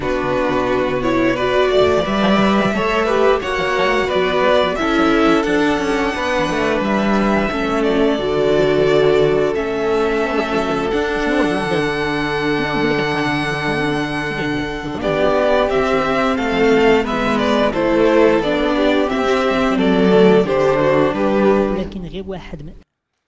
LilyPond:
<<
  \new Staff \with { instrumentName = "violin" } { \time 4/4 \tempo 4 = 88 b'4. cis''8 d''4 e''4~ | e''4 fis''4 d''4 e''4 | fis''2 e''4. d''8~ | d''2 e''2 |
fis''1~ | fis''2 d''4 e''4 | f''4 e''8 d''8 c''4 d''4 | e''4 d''4 c''4 b'4 | }
  \new Staff \with { instrumentName = "violin" } { \time 4/4 fis'2 b'8 d''4. | cis''8 b'8 cis''4 b'4 a'4~ | a'4 b'2 a'4~ | a'1~ |
a'1~ | a'2 g'2 | a'4 b'4 a'4. g'8~ | g'4 a'4 g'8 fis'8 g'4 | }
  \new Staff \with { instrumentName = "viola" } { \time 4/4 d'4. e'8 fis'4 b'4 | a'8 g'8 fis'2 e'4 | d'2. cis'4 | fis'2 cis'2 |
d'1~ | d'2. c'4~ | c'4 b4 e'4 d'4 | c'4. a8 d'2 | }
  \new Staff \with { instrumentName = "cello" } { \time 4/4 b2~ b8 a8 g4 | a4 ais4 b4 cis'4 | d'8 cis'8 b8 a8 g4 a4 | d2 a2 |
d'4 d2.~ | d2 b4 c'4 | a4 gis4 a4 b4 | c'4 fis4 d4 g4 | }
>>